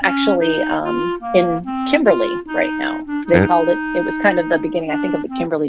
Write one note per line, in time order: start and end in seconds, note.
0.01 0.38 C#4
0.38 0.79 D#4
0.82 1.20 F4
1.20 1.60 A#3
1.63 2.03 C4
2.03 2.43 F4
2.45 3.04 D#4
3.04 3.24 D4
3.24 4.84 D#4
4.84 5.25 D4
5.26 5.47 C4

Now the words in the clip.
actually um in Kimberley right now. They And- called it it was kind of the beginning I think of the Kimberley